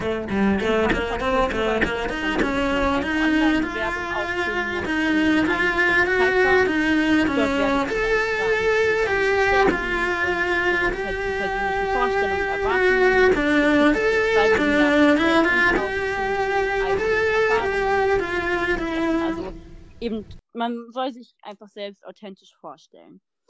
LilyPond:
\new Staff \with { instrumentName = "cello" } { \time 4/4 \tempo 4 = 99 a8 g8 a8 ais8 c'8 a8 ais8 dis'8 | cis'4 dis'4 f'2 | dis'4 f'4 fis'4 dis'4 | cis'4 a'2 g'4 |
f'2 g'2~ | g'4 fis'4 d'4 a'4 | d'4 e'8 f'8 g'2 | a'4 g'4 f'4 e'4 | }